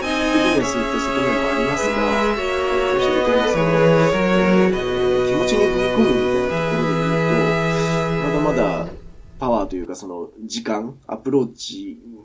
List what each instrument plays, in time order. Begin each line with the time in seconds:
0.00 cello C4, viola D#4, violin D#5 G#5
0.59 cello C#4, viola G#4, violin C#5 E5
1.75 violin B4
1.81 cello G#3
2.36 cello A#3, viola F#4, violin C#5
2.97 cello B3, violin D#5
3.23 viola G#4, violin B4
3.40 viola A4
3.54 cello E3, viola G#4, violin C#5
4.10 cello F#3, viola F#4, violin A#4
4.71 cello B2, violin B4 D#5
6.48 cello E3, viola G#4, violin E5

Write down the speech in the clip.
的にはそういった側面もありますが、申し上げたようなその、えー、気持ちに踏み込むみたいなところで言うと、まだまだパワーというかその時間、アプローチ